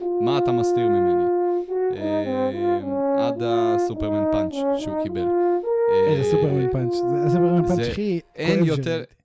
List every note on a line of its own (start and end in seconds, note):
0.00 1.67 F4
1.67 1.96 F#4
1.99 2.24 D#4
2.24 2.52 C4
2.53 2.80 F4
2.80 3.35 C#4
3.35 3.92 F4
3.94 4.50 D#4
4.50 4.79 C#4
4.79 5.07 D#4
5.07 5.63 F4
5.63 6.19 A#4
6.19 6.47 G#4
6.48 6.77 F#4
6.77 7.90 F4